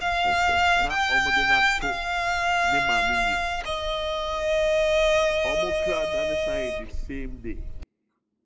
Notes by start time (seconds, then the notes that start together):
0.00 F5
0.89 G5
1.81 F5
3.64 D#5